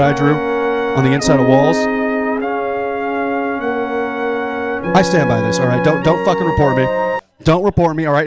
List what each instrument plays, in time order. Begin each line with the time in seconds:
0.00 tuba A#3, trombone C#4, horn A#4, trumpet F#5
1.18 tuba C4, trombone D#4, horn G#4, trumpet D#5
2.39 tuba C#4, trombone C#4, trumpet F5
3.59 tuba A#3, horn A#4, trumpet F#5
4.82 tuba F3, horn B4, trumpet G#5
6.00 tuba F#3, horn A#4, trumpet A#5
6.58 trombone D#4, horn C5